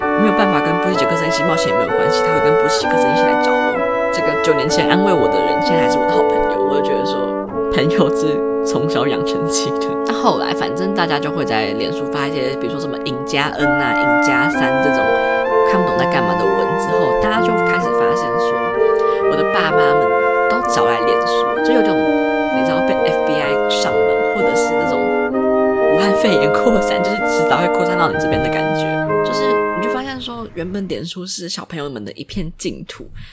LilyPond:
<<
  \new Staff \with { instrumentName = "trumpet" } { \time 4/4 \tempo 4 = 64 d''4 e''4 fis''4 g''8 fis''8 | e''4 fis''2 e''4~ | e''1~ | e''2~ e''8 f''4 g''8~ |
g''8 a''2 f''8 d''4~ | d''8 dis''8 f''4 d''4 g''4~ | g''4 f''2 dis''4 | f''2 g''4 c''4 | }
  \new Staff \with { instrumentName = "horn" } { \time 4/4 a'4. b'8 cis''4 b'4~ | b'8 a'4. b'2 | a'1~ | a'2.~ a'8 c''8~ |
c''4. ais'8 c''8 a'8 ais'4~ | ais'4 c''4 ais'2 | c''2 ais'8 gis'8 g'4 | c''4 ais'2 gis'4 | }
  \new Staff \with { instrumentName = "trombone" } { \time 4/4 fis'4 e'4 a'4 d'4 | e'4 d'2. | cis'1~ | cis'2~ cis'8 d'4 e'8~ |
e'8 f'2.~ f'8 | g'4 f'2 dis'4~ | dis'2 d'4 dis'4~ | dis'4 d'4 dis'2 | }
  \new Staff \with { instrumentName = "tuba" } { \time 4/4 d'4 cis'4 b8 a8 b4 | cis'4 d'8 cis'8 b8 a8 g4 | a1~ | a2~ a8 d'4 c'8 |
ais8 a8 f8 g8 a8 f8 ais4 | a8 g8 a4 ais4 dis'8 d'8 | c'8 ais8 gis8 a8 ais8 b8 c'8 ais8 | gis4 ais4 dis4 gis4 | }
>>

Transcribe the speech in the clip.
没有办法跟波西·杰克森一起冒险也没有关系，他会跟波西·杰克森一起来找我。这个九年前安慰我的人，现在还是我的好朋友。我就觉得说，朋友是从小养成起的。那后来，反正大家就会在脸书发一些，比如说什么“尹家恩啊，“尹家三”这种。看不懂在干嘛的文之后，大家就开始发现说，我的爸妈们都找来脸书，就有种 你知道被 FBI 上门，或者是那种 武汉肺炎扩散，就是迟早会扩散到你这边的感觉。就是你就发现说，原本脸书是小朋友们的一片净土，